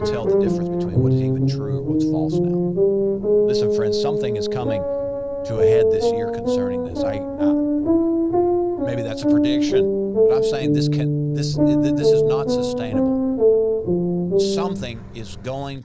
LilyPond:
\new Staff \with { instrumentName = "tuba" } { \time 4/4 \tempo 4 = 130 gis8 g8 f4 c4 cis4 | dis4 f4 g4 gis4~ | gis2 cis'2 | a4 ais4 b4 cis'4 |
d'4 e'4 f'4 cis'4 | d'4 g4 a4 d4~ | d4 d'4 a4 b4 | c'4 a4 f4 g4 | }